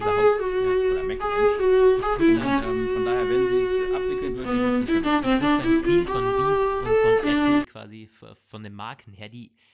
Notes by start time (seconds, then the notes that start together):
0.01 G#4
0.39 F#4
1.20 G#4
1.59 F#4
2.02 G#4
2.19 E4
2.42 C#4
2.62 F#4
4.44 B3
4.88 E4
5.03 D4
5.22 C4
5.41 D4
5.63 E4
5.85 F4
6.07 G4
6.85 A4
7.23 D4